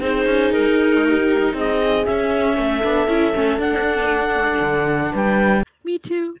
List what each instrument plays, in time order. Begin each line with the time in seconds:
0.00 cello C4, viola D#4, horn G#4, clarinet C5
0.25 cello C#4
0.50 cello D#4, clarinet A#4
1.07 horn G4
1.53 cello C4, horn G#4, clarinet D#5
2.05 viola C#4, cello C#4, clarinet E5
2.56 cello A3, horn A4
2.83 cello B3, viola D4
3.07 cello C#4, viola E4
3.33 cello A3, viola C#4
3.57 cello D4, viola D4, clarinet F#5
4.60 cello D3
5.12 cello G3, horn B4, clarinet G5